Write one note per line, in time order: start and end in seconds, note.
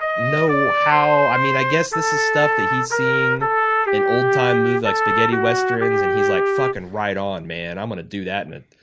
0.00 0.48 D#5
0.48 0.91 D5
0.91 1.88 C5
1.91 2.88 A4
2.90 3.38 A#4
3.40 3.86 A4
3.86 4.83 G4
4.84 5.31 A4
5.31 5.79 F#4
5.80 6.77 G4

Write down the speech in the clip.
know how. I mean, I guess this is stuff that he's seen in old time movies like spaghetti westerns, and he's like, "Fucking right on, man! I'm gonna do that in a